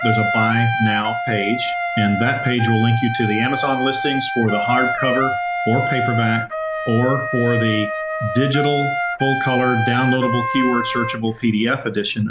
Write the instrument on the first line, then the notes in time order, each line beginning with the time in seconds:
trumpet
0.00 F5
0.50 G5
1.03 F5
2.57 G5
4.47 F5
4.97 D#5
5.20 F5
6.50 D#5
8.53 F5
9.18 G5
10.20 C5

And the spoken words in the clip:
there's a buy now page. And that page will link you to the Amazon listings for the hardcover or paperback or for the digital full color downloadable keyword searchable PDF edition